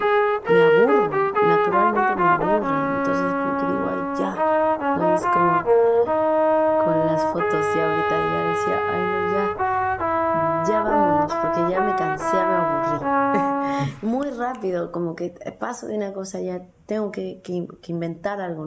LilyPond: \new Staff \with { instrumentName = "trombone" } { \time 4/4 \tempo 4 = 138 gis'4 ais'4 gis'8 g'8 gis'4 | f'8 fis'8 f'8 dis'8 cis'2~ | cis'2 dis'4 cis'8 dis'8 | f'4 ais4 dis'2~ |
dis'4 gis'2.~ | gis'2 fis'4 e'4~ | e'4 d'4 e'4 fis'4 | e'2 cis'2 | }